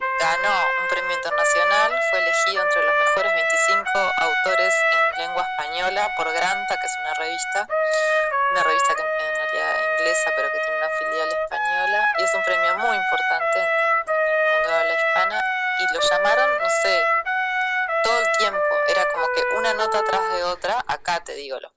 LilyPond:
\new Staff \with { instrumentName = "trumpet" } { \time 4/4 \tempo 4 = 94 c''2 d''4 e''4 | d''4 e''4 fis''4 e''4 | fis''1 | dis''4 cis''4 dis''2~ |
dis''2 gis''4 e''4 | fis''4 e''4 dis''4 e''4 | fis''4 d''4 e''4 fis''4 | e''4 d''4 b'4 a'4 | }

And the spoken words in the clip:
ganó un premio internacional, fue elegido entre los mejores 25 autores en lengua española por Granta, que es una revista, una revista que en realidad es inglesa, pero que tiene una filial española, y es un premio muy importante en, el mundo de habla hispana, y lo llamaron, no sé, todo el tiempo, era como que una nota tras de otra, acá te digo, los